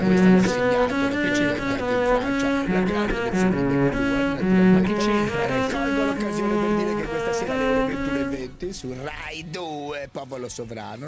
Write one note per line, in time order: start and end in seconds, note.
0.00 0.44 F#3
0.46 0.90 B3
0.90 1.11 C#4
1.12 1.55 D4
1.58 1.79 C#4
1.79 2.22 B3
2.22 2.66 C#4
2.67 2.87 F#3
2.87 3.09 G#3
3.10 3.32 A#3
3.32 3.52 F#3
3.52 3.93 C#3
3.93 4.36 C#4
4.41 4.84 F#3
4.86 5.28 G#3
5.28 5.48 A#3
5.48 5.70 C4
5.73 6.16 C#4
6.16 7.04 G#3
7.04 7.47 A#3
7.47 7.91 C4
7.92 8.35 C#4